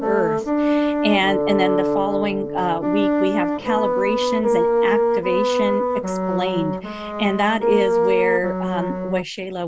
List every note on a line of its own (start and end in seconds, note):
0.00 0.40 A3
0.45 1.21 D4
1.21 2.80 D3
2.80 3.60 D4
3.64 4.42 B3
4.42 5.21 A#3
5.21 6.01 B3
6.02 6.82 F#3
6.82 7.59 G#3
7.59 8.39 A#3
8.42 9.22 F#3